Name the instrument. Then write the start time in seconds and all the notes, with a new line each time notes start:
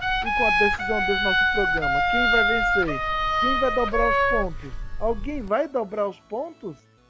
oboe
0.00 F#5
0.25 G#5
0.78 F#5
1.81 F5
2.86 D#5
3.91 C#5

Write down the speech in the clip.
e com a decisão desse nosso programa. Quem vai vencer? Quem vai dobrar os pontos? Alguém vai dobrar os pontos?